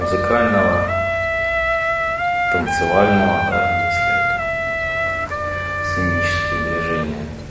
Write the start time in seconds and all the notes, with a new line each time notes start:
0.00 D5
0.87 E5
2.17 F5
2.66 G5
3.52 F5
4.38 E5
5.30 D5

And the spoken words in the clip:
музыкального, танцевального, да, если это сценические движения.